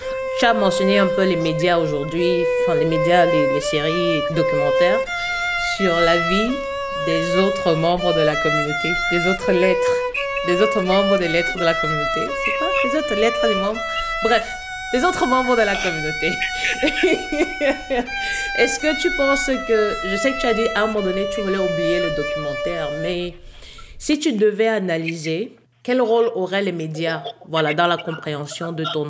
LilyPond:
\new Staff \with { instrumentName = "violin" } { \time 4/4 \tempo 4 = 83 c''2. b'4 | c''4 d''4 c''4 f''4 | e''4 cis''2 d''8 e''8 | f''4 b'4 cis''4 d''8 fis''8 |
e''4 cis''4 d''4 e''4 | fis''1~ | fis''4 g''4 fis''4 e''4~ | e''4 d''2. | }